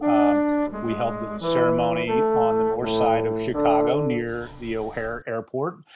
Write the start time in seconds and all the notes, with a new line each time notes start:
0.00 D4
0.72 G#3
1.40 E3
2.06 A3
2.81 A2
3.52 D3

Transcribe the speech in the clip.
Um, we held the ceremony on the north side of Chicago near the O'Hare Airport.